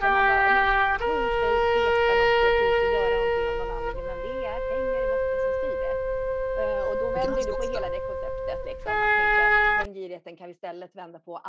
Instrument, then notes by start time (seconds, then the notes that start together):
oboe
0.00 G4
1.00 A#4
3.94 C5
8.86 G#4